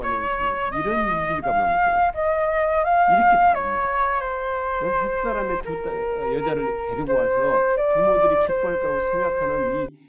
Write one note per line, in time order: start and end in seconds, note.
0.03 0.71 C#5
0.71 1.41 D#5
1.42 2.12 F5
2.14 2.84 D#5
2.84 3.54 F5
3.54 4.20 C#5
4.20 5.61 C5
5.64 7.06 A#4
7.07 7.77 C5
7.77 8.47 D5
8.47 9.89 C5